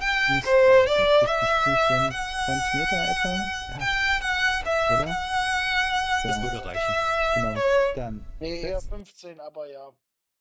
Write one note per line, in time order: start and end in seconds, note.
0.00 0.42 G5
0.45 0.86 C5
0.86 1.26 D5
1.26 2.10 E5
2.10 3.78 F#5
3.80 4.20 G5
4.20 4.62 F#5
4.65 5.05 E5
5.05 6.73 F#5
6.73 7.55 E5
7.55 7.97 C#5